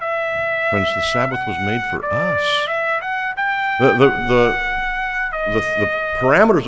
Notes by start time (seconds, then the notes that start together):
0.00 E5
1.31 F#5
2.02 D5
2.67 E5
3.01 F#5
3.36 G5
4.00 F#5
5.32 D#5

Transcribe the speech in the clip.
Friends, the Sabbath was made for us. The, the, the, the, the parameters